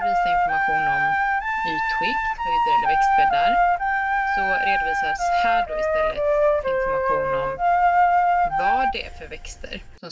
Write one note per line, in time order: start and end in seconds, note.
0.00 0.47 F5
0.47 1.40 G5
1.40 2.34 A5
2.37 2.85 A#5
2.85 3.30 G5
3.30 3.77 F5
3.79 5.18 G5
5.18 5.65 F5
5.66 6.13 D#5
6.15 6.62 D5
6.63 7.57 C5
7.57 8.49 F5
8.49 8.96 G5